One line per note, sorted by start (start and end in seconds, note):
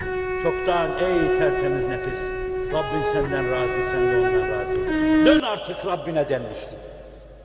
0.01 2.71 F#4
2.71 3.25 G#4
3.25 4.87 F#4
4.87 5.40 D#4